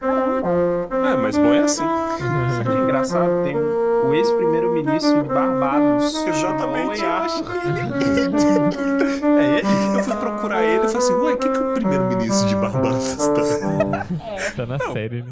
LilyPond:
\new Staff \with { instrumentName = "bassoon" } { \time 4/4 \tempo 4 = 137 c'4 f4 c'4 d'4 | e'4 f'4 c'4 f4 | ais2. dis'8 d'8 | c'4 d'4 dis'2 |
e'4 f'4 cis'4 d'4 | cis'4 d'4 g4 gis4 | a4 b4 c'4 fis4 | g4 c4 d4 g,4 | }